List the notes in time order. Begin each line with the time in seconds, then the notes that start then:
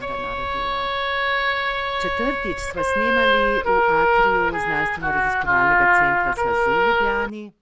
0.00 C#5
2.75 C5
3.64 A#4
4.52 G#4
5.01 F#4
5.45 F4
6.36 A#4